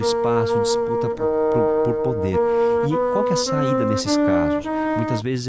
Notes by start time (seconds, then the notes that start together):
0.00 A#3
1.17 D#3
2.31 A#3
2.89 B3
3.45 C4
4.04 D4
4.63 D#4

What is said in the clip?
espaço, disputa por, por, por, poder. E qual que é a saída nesses casos? Muitas vezes